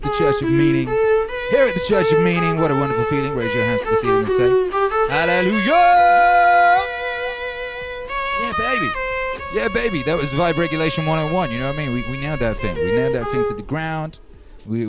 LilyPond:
\new Staff \with { instrumentName = "viola" } { \time 4/4 \tempo 4 = 141 gis'4 e'4 a'4 b'4~ | b'8 a'4 gis'8 a'2 | b'4 a'8 g'8 fis'4 g'8 a'8 | b'4 cis''4 b'2~ |
b'2. cis''4 | dis''4 c''4 cis''2~ | cis''1~ | cis''4. c''8 ais'4 gis'4 | }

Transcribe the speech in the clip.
the Church of Meaning. Here at the Church of Meaning, what a wonderful feeling. Raise your hands to the ceiling and say, Hallelujah! Yeah, baby. Yeah, baby. That was Vibe Regulation 101. You know what I mean? We, we nailed that thing. We nailed that thing to the ground. We,